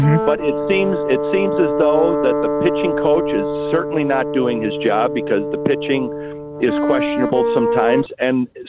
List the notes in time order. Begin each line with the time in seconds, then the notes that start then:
0.00 A3
0.37 D3
6.65 D4
7.33 A#3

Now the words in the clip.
But it seems it seems as though that the pitching coach is certainly not doing his job because the pitching is questionable sometimes, and